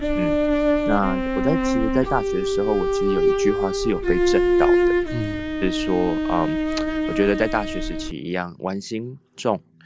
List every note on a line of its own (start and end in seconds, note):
0.00 1.01 D4
1.01 2.03 C4
2.05 4.03 G4
4.03 5.05 F4
5.05 8.10 D#4